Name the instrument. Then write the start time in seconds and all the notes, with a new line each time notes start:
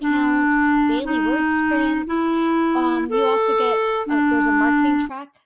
clarinet
0.00 D4
1.03 D#4
2.06 E4
3.08 A4
4.06 D4